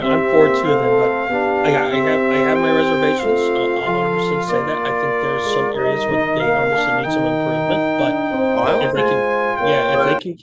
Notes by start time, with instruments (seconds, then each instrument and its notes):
0.00 tuba C4, trombone C4, horn G4, trumpet E5
0.32 tuba A#3
0.64 tuba A3, horn A4, trumpet F5
1.28 tuba B3, trombone D4, horn G4
1.90 trombone C4, tuba C4, trumpet E5
2.55 trumpet G5
3.18 tuba A3, horn F4, trumpet F5
3.84 tuba F3, trombone F4, horn A4
4.47 tuba A#3, horn A#4, trumpet D5
5.44 tuba G#3
5.74 tuba G3, trombone D#4, trumpet D#5
6.08 tuba D#3
6.39 tuba A#3, trumpet F5
6.75 trombone D4
7.03 tuba D#3, trombone D#4, trumpet G5
7.66 tuba D#4
7.98 tuba D4
8.30 tuba C4, horn C5
8.64 tuba A#3
8.92 tuba G#3, trombone F4, trumpet G#5
9.57 tuba A#3, horn C#5, trumpet G5